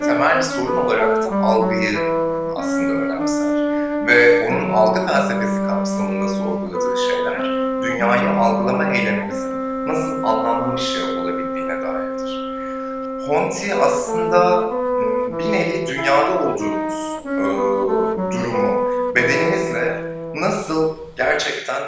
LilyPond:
\new Staff \with { instrumentName = "bassoon" } { \time 4/4 \tempo 4 = 94 d'8 c'16 cis'16 b8 a8 g8 fis8 e4 | cis'4 d'2 fis4 | g2~ g8 b4 c'8~ | c'8 g2 c'4.~ |
c'1~ | c'4. b8 a4 b4 | e4 e'4 dis'4 cis'8 b8 | a8 fis8 b4 e2 | }